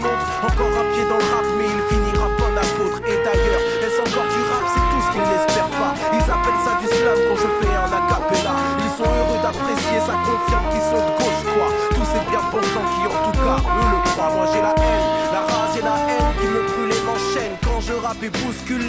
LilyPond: \new Staff \with { instrumentName = "trombone" } { \time 4/4 \tempo 4 = 110 fis'4 gis'2.~ | gis'4. ais'2 gis'8~ | gis'8 f'4 dis'4 cis'8 dis'8 f'8~ | f'8 ais'4 gis'8 fis'8 f'8 dis'8 cis'8~ |
cis'8 dis'4 cis'8 dis'8 f'4 dis'8~ | dis'4 gis'4 dis'8 f'8 g'8 f'8 | dis'8 c'8 f'4 dis'2~ | dis'4 d'4 g'2 | }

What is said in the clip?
nôtres. Encore un pied dans le rap, mais il finira pas apôtre. Et d'ailleurs, est-ce encore du rap? C'est tout ce qu'ils n'espèrent pas. Ils appellent ça du slam quand je fais un acapella. Ils sont heureux d'apprécier, ça confirme qu'ils sont de gauche, quoi. Tous ces bien pensants qui, en tout cas, eux le croient. Moi j'ai la haine, la rage et la haine qui me brûlent quand je rappe et bouscule